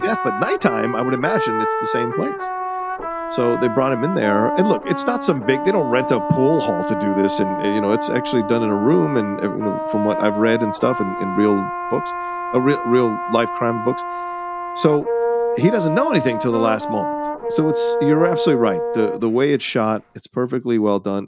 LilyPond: \new Staff \with { instrumentName = "trombone" } { \time 4/4 \tempo 4 = 100 fis'4 g'4 a'4. g'8 | fis'4 e'2 d'4 | cis'4 d'2.~ | d'1 |
dis'2 f'2~ | f'1~ | f'4 ais4 dis'4. c'8 | d'4 ais2. | }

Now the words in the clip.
the death, but nighttime, I would imagine it's the same place. So they brought him in there, and look, it's not some big. They don't rent a pool hall to do this, and you know, it's actually done in a room. And uh, you know, from what I've read and stuff, in, in real books, uh, real real life crime books. So he doesn't know anything till the last moment. So it's you're absolutely right. The the way it's shot, it's perfectly well done.